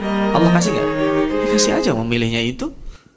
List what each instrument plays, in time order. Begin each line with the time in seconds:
0.00 cello G3, viola A#3, violin A#4 D#5
0.32 cello F3
0.61 cello D#3, viola D#4, violin G#4 C#5
0.99 violin G4
1.28 cello G#3, violin G#4 C5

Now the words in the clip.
Allah kasih nggak? Ya kasih aja memilihnya itu.